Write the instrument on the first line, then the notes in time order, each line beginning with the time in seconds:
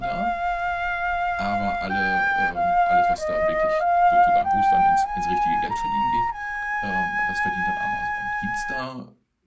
flute
0.01 F5
1.88 G5
2.53 F5
3.18 D#5
3.80 F5
4.43 G5
5.04 G#5
5.68 A#5
6.31 G#5